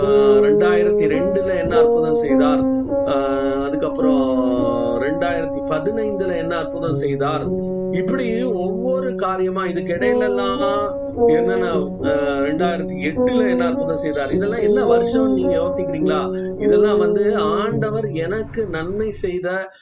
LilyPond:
\new Staff \with { instrumentName = "tuba" } { \time 4/4 \tempo 4 = 105 gis2 cis'4 ais4 | c'4 cis'2 c'4 | cis'1 | cis4 fis2.~ |
fis4. b4 cis'4 ais8~ | ais8 fis8 cis'4 fis4 b4 | cis'4 fis8 gis8 ais8 c'8 cis'4 | fis4 gis2 cis4 | }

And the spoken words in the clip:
ரெண்டாயிரத்தி ரெண்டுல என்ன அற்புதம் செய்தார்? அதுக்கப்புறம் ரெண்டாயிரத்தி பதினைந்துல என்ன அற்புதம் செய்தார்? இப்படி ஒவ்வொரு காரியமா இதுக்கு இடையில எல்லாம் என்னென்ன அஹ், ரெண்டாயிரத்தி எட்டுல என்ன அற்புதம் செய்தார்? இதெல்லாம் என்ன வருஷம் நீங்க யோசிக்கிறீங்களா? இதெல்லாம் வந்து ஆண்டவர் எனக்கு நன்மை செய்த